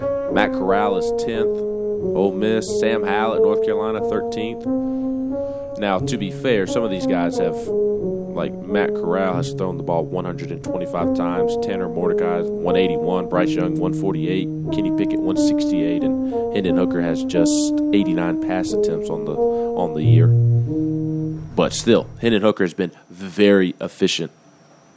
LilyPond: \new Staff \with { instrumentName = "tuba" } { \time 4/4 \tempo 4 = 90 cis'8 c'8 ais4 gis4 fis4 | gis4 a4 ais4 c'4 | cis'4 cis4 cis'8 c'8 ais8 gis8 | fis4 gis4 cis2 |
cis'8 c'8 ais4 gis4 ais4 | dis2 dis'4 d'4 | c'8 ais8 c'4 d'4 dis'4 | gis4 ais4 ais,4 dis4 | }